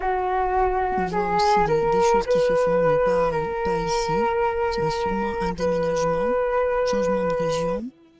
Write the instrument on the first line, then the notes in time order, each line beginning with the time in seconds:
flute
0.00 F#4
1.11 G#4
1.67 A#4
2.25 B4
3.31 A#4
5.58 B4